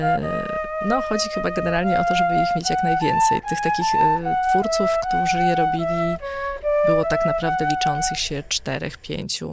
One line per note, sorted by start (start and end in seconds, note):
0.00 0.20 F5
0.20 1.79 D#5
1.79 2.59 F5
2.62 2.99 F#5
2.99 3.39 A5
3.43 3.80 G#5
3.80 4.20 A5
4.23 4.62 F#5
4.62 5.02 E5
5.02 5.78 F#5
5.78 6.18 E5
6.20 6.60 C#5
6.62 7.02 D5
7.03 7.41 E5
7.41 8.21 F#5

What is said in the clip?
No, chodzi chyba generalnie o to, żeby ich mieć jak najwięcej. Tych takich y, twórców, którzy je robili, było tak naprawdę liczących się czterech, pięciu.